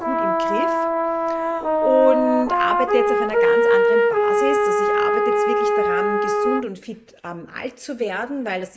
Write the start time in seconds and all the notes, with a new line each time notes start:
0.00 E4
1.62 D#4
2.48 F4
2.87 G#4
3.33 A#4
4.13 G#4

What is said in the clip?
gut im Griff. und arbeite jetzt auf einer ganz anderen Basis. Also ich arbeite jetzt wirklich daran, gesund und fit ähm, alt zu werden, weil das